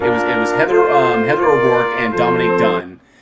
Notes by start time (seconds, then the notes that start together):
0.00 A#3 D4 F4 A#4
0.69 A3 F4 C5
1.40 A#3 A#4 D5
2.11 F3 A4 C5
2.45 C4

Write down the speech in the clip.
It was it was Heather um, Heather O'Rourke and Dominique Dunne,